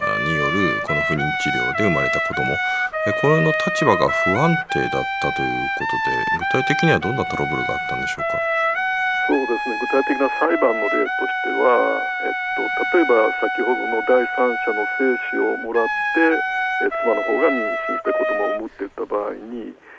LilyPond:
\new Staff \with { instrumentName = "trumpet" } { \time 4/4 \tempo 4 = 103 d''4. e''8 fis''4 e''4 | fis''4 dis''2 e''8 fis''8 | g''2 a''4 g''4 | fis''2 e''4 fis''4 |
gis''2 e''4 fis''4~ | fis''1~ | fis''2. gis''4 | fis''4 e''2 dis''4 | }